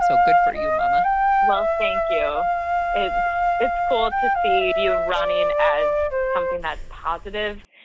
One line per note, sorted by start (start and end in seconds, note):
0.00 0.51 F5
0.54 0.78 D#5
0.78 1.04 F5
1.04 1.54 G5
1.54 2.30 E5
2.33 4.10 F5
4.10 4.35 G5
4.35 4.59 F5
4.59 5.10 E5
5.14 6.10 D5
6.10 6.61 C5